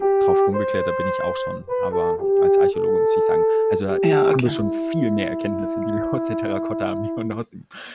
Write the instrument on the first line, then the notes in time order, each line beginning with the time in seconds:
horn
0.00 G4
0.52 C5
1.67 B4
1.91 A4
2.19 G4
2.73 A4
3.86 G4
4.42 E4